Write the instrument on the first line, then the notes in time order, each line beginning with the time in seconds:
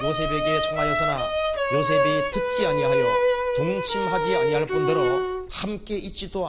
violin
0.00 D#5
0.76 E5
1.17 D#5
1.56 C#5
2.32 B4
3.87 A#4
4.68 F#4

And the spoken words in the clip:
요셉에게 청하였으나 요셉이 듣지 아니하여 동침하지 아니할 뿐더러 함께 있지도